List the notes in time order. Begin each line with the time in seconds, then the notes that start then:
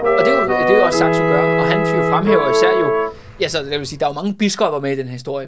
0.00 A#3 G4 C#5 E5
0.46 B3 F#4 B4 D#5
0.91 E3 G#4 E5
2.23 A3 E4 A4 C#5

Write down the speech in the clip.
Og det er, jo, det er jo også Saxo gør, og han jo fremhæver især jo, ja, så det vil sige, der er jo mange biskopper med i den her historie,